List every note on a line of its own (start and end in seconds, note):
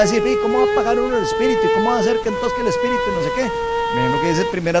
0.00 1.10 G#4
1.10 2.24 A4
2.27 3.40 B4
3.40 4.53 A#4